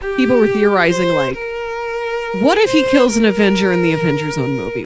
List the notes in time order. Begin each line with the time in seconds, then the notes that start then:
0.01 G4
0.88 C5
1.33 A#4
2.64 C5
3.07 A#4